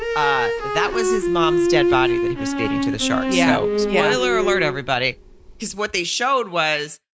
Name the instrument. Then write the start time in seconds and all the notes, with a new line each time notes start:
viola
0.00 A#4
0.59 G#4
0.91 F#4
1.20 F4
2.35 C#4
2.99 C4
3.57 G#3
4.16 F#3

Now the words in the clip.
Uh, that was his mom's dead body that he was feeding to the sharks. Yeah, So, yeah. spoiler alert, everybody, because what they showed was